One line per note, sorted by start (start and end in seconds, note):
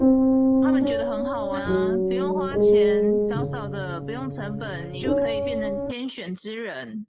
0.00 0.81 C4
0.81 1.65 C#4
1.66 2.51 F#3
2.54 3.34 G#3
3.34 5.03 C#3
5.07 5.91 C#4